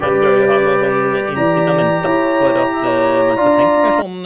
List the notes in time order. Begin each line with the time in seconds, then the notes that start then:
0.00 G3 G4 B4 D5
1.34 E3 D5 A#5
2.01 E4 C#5
2.72 E5
2.85 C#5
3.36 D4 F4 D5